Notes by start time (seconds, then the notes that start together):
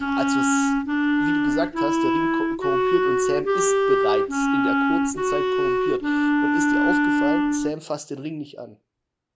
0.00 C#4
0.85 D4
1.73 E4
2.58 F#4
3.43 G4
4.28 C#4
5.14 F#4
6.00 D4